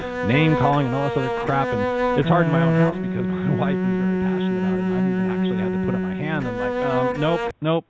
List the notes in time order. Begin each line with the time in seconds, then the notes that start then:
0.00 B3
0.74 A#3
1.49 B3
2.23 E3
2.92 F#3
6.42 B3
7.15 A#3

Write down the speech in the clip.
name calling and all this other crap. And it's hard in my own house because my wife is very passionate about it, and I've even actually had to put up my hand and like, um, nope nope,